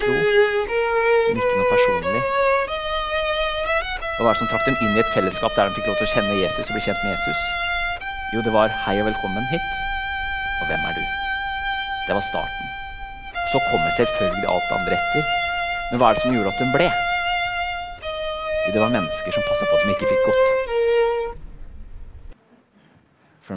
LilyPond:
\new Staff \with { instrumentName = "violin" } { \time 4/4 \tempo 4 = 90 gis'4 ais'4 b'4 cis''4 | dis''4. e''16 fis''16 e''2 | dis''2 f''2 | g''1~ |
g''1 | f''4 dis''8 f''2~ f''8 | dis''8 f''2~ f''8 dis''4~ | dis''4 d''4 c''4 ais'4 | }